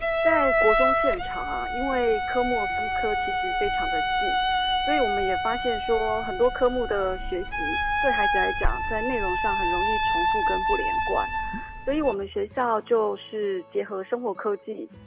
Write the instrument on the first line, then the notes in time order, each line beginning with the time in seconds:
violin
0.00 E5
1.17 F#5
7.51 G#5
8.68 A5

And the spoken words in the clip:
在国中现场啊，因为科目分科其实非常的细，所以我们也发现说，很多科目的学习对孩子来讲，在内容上很容易重复跟不连贯，所以我们学校就是结合生活科技、